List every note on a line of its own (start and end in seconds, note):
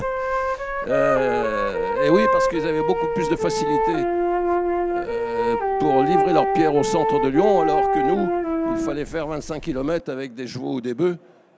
0.00 0.56 C5
0.57 0.85 C#5
0.88 1.16 D#5
1.16 1.42 G#4
1.42 1.70 C#5
1.73 1.95 A#4
1.95 2.51 C5
2.52 3.36 A#4
3.38 3.93 A4
3.93 5.05 F4
5.06 5.60 A#4
5.60 6.72 G4
6.73 7.29 A4
7.33 8.16 G4
8.16 8.42 F4
8.42 8.98 E4